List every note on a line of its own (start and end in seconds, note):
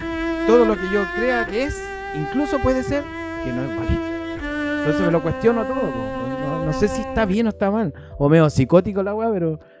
0.00 0.73 E4
0.75 1.48 F4
1.49 2.92 G4
2.92 4.39 E4
4.39 5.12 D4
5.12 7.31 C4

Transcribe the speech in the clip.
todo lo que yo crea que es, incluso puede ser que no es válido. Entonces me lo cuestiono todo. No, no sé si está bien o está mal, o medio psicótico la weá, pero,